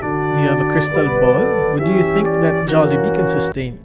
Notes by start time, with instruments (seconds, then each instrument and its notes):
0.00 tuba D3, trombone D4, horn F#4, trumpet D5
0.91 tuba G3, trombone B3, horn B4
1.34 tuba F#3, horn A4
1.77 tuba E3, trombone C#4, horn G4, trumpet E5
2.24 trumpet D5
2.65 trombone A#3, horn C#4, trumpet F#4